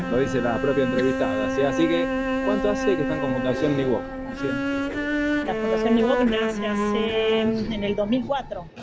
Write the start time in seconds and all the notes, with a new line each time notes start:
0.00 C4
4.37 C#4
4.93 D4
5.46 A3
6.00 B3
6.29 A3
6.54 G#3
7.09 A3